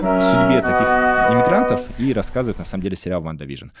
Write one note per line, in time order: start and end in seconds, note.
0.00 0.61 F#3
0.00 0.62 C#4
0.00 0.61 A#4
0.00 0.61 E5
0.61 1.21 B2
0.61 1.85 B3
0.61 1.82 F#4
0.61 1.83 D#5
1.21 1.82 B3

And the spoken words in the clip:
судьбе таких иммигрантов и рассказывает на самом деле сериал «WandaVision».